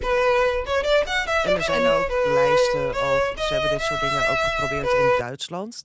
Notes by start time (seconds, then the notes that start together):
0.02 B4
0.66 C#5
0.83 D5
1.07 F#5
1.26 E5
1.46 D5
1.59 E5
1.67 C#5
2.09 B4
2.93 C#5
3.37 D#5
3.78 E5
4.83 B4